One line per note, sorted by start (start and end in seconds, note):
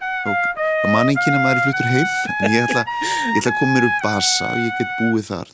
0.00 0.26 F#5
0.26 0.55 F5
0.56 1.13 D#5
1.15 1.72 F5
1.72 2.27 F#5
2.27 2.84 G#5
2.86 3.43 A#5
3.44 4.00 G#5
4.00 5.16 F#5